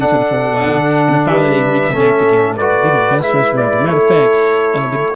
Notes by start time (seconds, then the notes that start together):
0.00 D4 A4 F#5
0.65 D3
1.26 G3 B4 E5
1.93 A3 C#4 A4
2.56 F#4 B4 D5
3.20 G#3 E4 E5
3.56 D5
3.87 A3 A4 C#5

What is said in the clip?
each other for a while, and then finally they reconnect again or whatever. They've been best friends forever. Matter of fact, uh, the